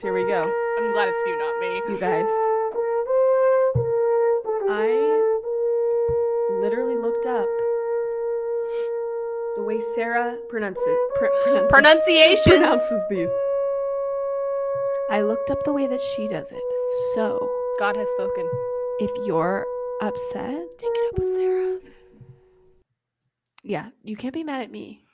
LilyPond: \new Staff \with { instrumentName = "horn" } { \time 4/4 \tempo 4 = 88 ais'2. a'4 | ais'8 c''4 ais'4 a'16 g'16 a'4 | ais'1~ | ais'2.~ ais'8. b'16~ |
b'16 cis''4 dis''2 cis''8.~ | cis''1~ | cis''16 b'2.~ b'8.~ | b'2~ b'8 ais'8 fis'4 | }